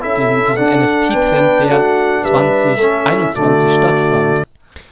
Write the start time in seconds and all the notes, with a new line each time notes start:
0.00 C#4 E4 A4 E5
0.56 D4 F#5
1.09 B3 B4 G5
1.67 A3 F#4 F#5
2.22 G3 B4 E5
2.76 A3 C#4 A4
3.06 E4
3.33 D3 A3 F#4 D5